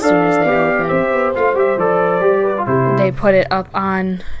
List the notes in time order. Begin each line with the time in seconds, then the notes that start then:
0.00 D4 A4 D5 F5
0.44 B3 G4
0.87 C4 C5 E5
1.12 B3
1.34 A3 F4 F5
1.53 G3 G4 E5
1.76 F3 A4 D5
2.20 G3 G4
2.42 B4
2.57 F4
2.66 C3 E4 G4 C5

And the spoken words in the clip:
soon as they open they put it up on